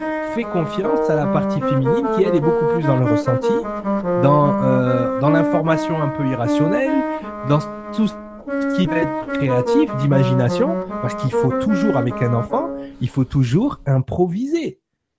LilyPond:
\new Staff \with { instrumentName = "bassoon" } { \time 4/4 \tempo 4 = 149 dis'4 gis4 dis4 g4 | c'8 ais8 a8 f8 ais4 dis'8 d'8 | c'8 ais8 gis8 g8 f4 g4 | c'4 d'4 dis'2 |
d'4 dis'4 gis2~ | gis4 cis'4 dis'4 cis'8 b8 | ais8 gis8 fis4 f8 fis8 gis4 | ais8 c'8 cis'4 gis4 cis4 | }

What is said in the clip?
fait confiance à la partie féminine qui, elle, est beaucoup plus dans le ressenti, dans, euh, dans l'information un peu irrationnelle, dans tout ce qui va être créatif, d'imagination, parce qu'il faut toujours, avec un enfant, il faut toujours improviser,